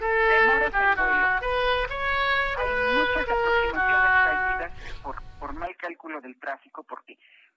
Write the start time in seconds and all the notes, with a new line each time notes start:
0.00 A4
0.72 G4
0.96 F#4
1.41 B4
1.89 C#5
2.57 B4
3.26 A#4
3.74 F#4